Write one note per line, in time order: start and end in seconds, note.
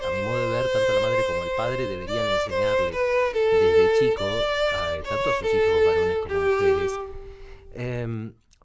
0.00 2.07 C5
2.07 2.49 D5
2.49 2.91 C5
2.92 3.33 B4
3.33 4.17 A4
4.17 5.01 D5
5.04 5.42 C#5
5.42 6.26 A4
6.28 7.12 G4